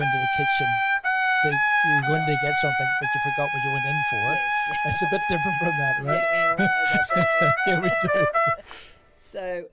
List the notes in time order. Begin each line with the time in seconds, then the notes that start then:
0.00 G5
1.03 F#5
1.51 G#5
2.02 F#5
3.02 G#5
6.06 E5
6.57 F#5
7.09 E5
7.56 F#5
7.82 E5
8.06 D5
8.33 E5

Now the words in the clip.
into the kitchen? To, you're going No. to get something, but you forgot what you went in for. yes, yeah, It's a bit different from that, right? Yeah, we all know that, don't we? yeah, we do. So